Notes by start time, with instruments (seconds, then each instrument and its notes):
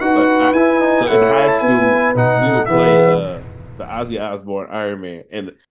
0.00 tuba D#4, trombone F#4, horn B4, trumpet F#5
0.52 tuba E4, trombone E4, trumpet G#5
0.79 trombone D#4
1.06 tuba A3, trombone E4, horn C#5, trumpet F#5
1.35 trumpet G#5
1.47 trumpet A5
1.59 tuba B3, horn B4, trumpet G#5
2.15 tuba B2, trombone D#4, trumpet F#5
2.43 horn A4
2.65 tuba E3, trombone B3, horn G#4, trumpet E5